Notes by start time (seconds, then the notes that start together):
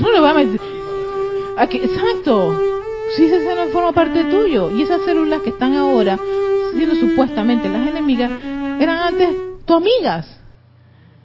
0.00 F#4
0.57 G4
1.65 F#4
2.25 G4
2.81 A4
3.94 D4
4.48 G4
5.61 F#4
6.17 G4
6.72 E4
7.26 D4
8.12 C#4
8.25 B3
8.41 C#4
8.99 F#4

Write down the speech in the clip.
no lo voy a meter. Aquí, exacto. Si ese seno forma parte tuyo y esas células que están ahora siendo supuestamente las enemigas eran antes tus amigas.